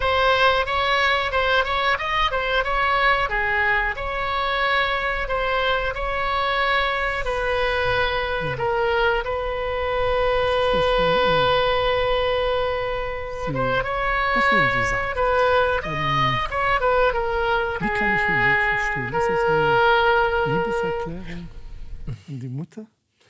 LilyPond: \new Staff \with { instrumentName = "oboe" } { \time 4/4 \tempo 4 = 91 c''4 cis''4 c''8 cis''8 dis''8 c''8 | cis''4 gis'4 cis''2 | c''4 cis''2 b'4~ | b'4 ais'4 b'2~ |
b'1~ | b'8 c''8 cis''2 b'4 | dis''4 cis''8 b'8 ais'4 gis'4~ | gis'4 ais'2. | }